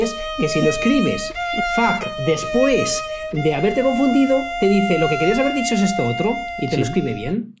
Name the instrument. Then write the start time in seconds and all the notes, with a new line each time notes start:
violin
0.00 D#5
1.34 F5
2.00 D#5
3.35 F5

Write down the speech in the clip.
es que si lo escribes fuck después de haberte confundido, te dice lo que querías haber dicho es esto otro y te lo escribe bien.